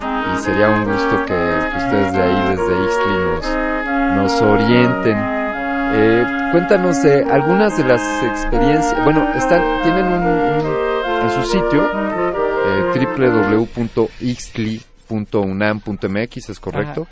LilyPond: <<
  \new Staff \with { instrumentName = "flute" } { \time 4/4 \tempo 4 = 141 gis'8 ais'8 c''4 cis''4 dis''4 | f''2 cis''2 | dis''4 f''2 dis''4~ | dis''4 f''2.~ |
f''4 g''4 gis''2 | f''4 g''2 f''4~ | f''4 dis''4 f''4 d''4 | dis''4 d''8 c''4. ais'4 | }
  \new Staff \with { instrumentName = "oboe" } { \time 4/4 dis'4 gis'4 g'4 gis'4~ | gis'8 ais'8 c''4 ais'2 | gis'2 ais'2 | gis'1~ |
gis'4 ais'4 c''2 | ais'2 c''2 | ais'4 c''2 ais'4~ | ais'8 a'8 ais'4. a'8 f'4 | }
  \new Staff \with { instrumentName = "clarinet" } { \time 4/4 c'8 cis'8 dis'4 cis'4 c'8 dis'8 | cis'4 c'4 f'4 fis'4 | dis'4 cis'2. | c'4 cis'2.~ |
cis'2 dis'2 | d'4 dis'2. | d'4 g'4 f'2 | dis'8 f'8 g'4 f'8. dis'16 d'4 | }
  \new Staff \with { instrumentName = "bassoon" } { \time 4/4 gis2 ais4 c'4 | cis'4 a4 ais2 | c'4 cis'4 ais4 fis4 | gis4 cis2. |
cis'4 ais4 gis2 | ais4 dis'8 d'8 c'8 ais8 gis4 | ais2 a4 ais8 d'8 | g8 f8 dis4 f4 ais,4 | }
>>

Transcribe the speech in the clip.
y sería un gusto que, que ustedes de ahí, desde Ixtli, nos, nos orienten. Eh, cuéntanos de algunas de las experiencias. Bueno, están, tienen un, un en su sitio eh, www.ixtli.unam.mx, ¿es correcto?